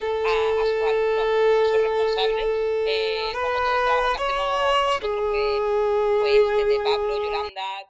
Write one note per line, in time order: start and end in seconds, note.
0.00 3.33 A4
3.33 4.17 B4
4.17 5.00 C#5
5.01 7.49 G#4